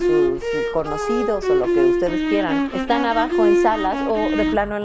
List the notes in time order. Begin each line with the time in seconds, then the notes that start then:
0.00 F4
0.41 A#4
0.85 G#4
1.42 F#4
1.64 F4
2.07 D#4
2.47 C#4
2.71 C4
2.88 C#4
3.10 D#4
3.29 F4
3.71 D#4
3.90 C#4
4.16 D#4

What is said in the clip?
sus conocidos o lo que ustedes quieran, están abajo en salas o de plano en